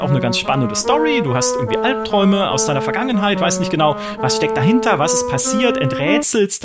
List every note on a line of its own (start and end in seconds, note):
0.00 0.40 F#3
0.43 0.83 G#3
0.83 1.25 A#3
1.25 1.66 B3
1.66 2.07 A3
2.09 2.48 G#3
2.48 3.10 A3
3.12 3.32 G#3
3.33 3.75 F#3
3.76 4.16 G#3
4.16 4.99 A3
4.99 5.40 B3
5.43 6.04 C4
6.04 6.23 D4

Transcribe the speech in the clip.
auch eine ganz spannende Story. Du hast irgendwie Albträume aus deiner Vergangenheit, weißt nicht genau, was steckt dahinter, was ist passiert, enträtselst